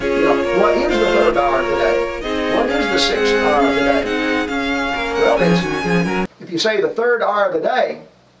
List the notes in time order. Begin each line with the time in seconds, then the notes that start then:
0.00 C#4 F4 G#4 C#5
0.44 A#3 A#4
0.88 A3 C5 F5
1.34 A#3 A#4 C#5
2.20 C4 D#4 G#4 D#5
2.67 C#4 F5
3.13 G#3 C4 F#5
3.56 C#4 F5
4.03 C4 D#4 F#5
4.47 C#4 F5
4.94 A#3 A#4
5.14 F#5
5.36 F3 G#4 G#5
5.61 D#3 F#4
5.82 F3 G#4
6.04 F#3 A#4